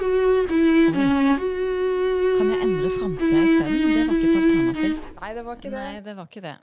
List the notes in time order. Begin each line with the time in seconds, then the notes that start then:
0.00 F#4
0.49 E4
0.93 C#4
1.37 F#4
3.20 E4
3.64 D#4
4.08 E4
4.74 D#4